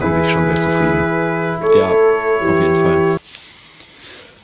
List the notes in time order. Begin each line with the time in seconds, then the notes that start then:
0.00 E3 E4 G#4 B4
1.60 A3 A4 C#5
2.40 E3 G4